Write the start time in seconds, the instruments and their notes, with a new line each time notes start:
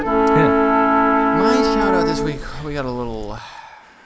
0.00 bassoon A3, clarinet C#4, oboe E4, flute A4